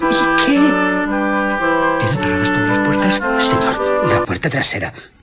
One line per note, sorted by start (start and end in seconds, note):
0.00 0.52 E3
0.00 0.52 E4
0.00 0.54 G4
0.00 0.54 B4
0.52 1.05 F#3
0.52 1.59 D4
0.52 1.07 A4
0.52 1.08 D5
1.05 1.58 G3
1.05 2.15 G4
1.05 1.59 B4
1.59 2.12 E3
1.59 2.13 E4
1.59 2.13 C5
2.12 2.66 F#3
2.12 3.22 D4
2.12 2.67 A4
2.12 2.96 A4
2.66 3.20 G3
2.66 3.21 B4
2.98 3.19 G4
3.19 3.75 A3
3.19 3.76 C4
3.19 3.46 F4
3.19 3.75 C5
3.47 3.71 E4
3.71 4.25 B3
3.71 4.25 D4
3.71 4.00 G4
3.71 4.25 D5
4.00 4.25 F4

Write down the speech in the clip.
¿Y qué? ¿Tiene cerradas todas las puertas? Señor, la puerta trasera.